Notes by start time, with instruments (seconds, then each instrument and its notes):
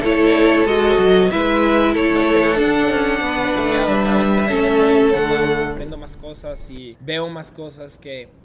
0.00 cello A3, viola E4, violin A4 C#5
0.65 cello G#3, viola F#4, violin D#5
0.97 cello F#3
1.30 cello G#3, viola E4, violin B4 E5
1.93 cello A3, violin A4 C#5
2.55 viola D4, cello D4, violin F#5
2.90 cello C#4
3.20 cello B3, violin B4
3.56 cello A3
3.87 cello G3, violin E5
4.48 cello A3, viola C#4, violin A4
5.13 cello D3, viola A3, violin F#5